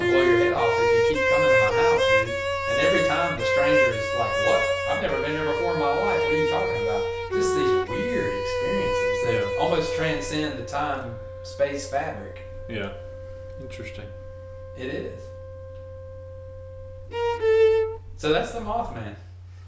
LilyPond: \new Staff \with { instrumentName = "violin" } { \time 4/4 \tempo 4 = 107 f'4 ais'4 c''4 ais'8 c''8 | cis''2 c''4 cis''4~ | cis''4 ais'2.~ | ais'4 fis'4 b'2~ |
b'2~ b'8 c''4.~ | c''1~ | c''1~ | c''2~ c''8 ais'8 a'4 | }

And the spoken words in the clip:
blow your head off if you keep coming to my house, dude. And every time the stranger is like, What? I've never been here before in my life. What are you talking about? Just these weird experiences that Yeah. almost transcend the time space fabric. Yeah. Interesting. It is. So that's the Mothman.